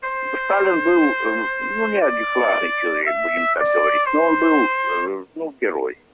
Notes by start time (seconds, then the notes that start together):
0.02 C5
2.01 D5
3.05 E5
3.59 D5
4.05 C5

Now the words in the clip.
Сталин был, ну, неадекватный человек, будем так говорить. Но он был, ну, герой